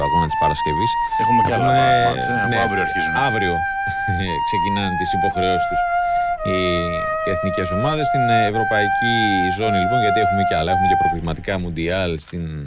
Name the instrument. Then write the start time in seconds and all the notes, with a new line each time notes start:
flute
0.00 A#5
0.29 A5
0.56 A#5
1.09 A5
1.50 G5
1.59 F5
2.15 G5
4.26 A#5
4.80 G#5
5.06 G5
5.33 F5
6.37 D#5
7.96 F5
8.52 G5
9.59 F5
10.66 G5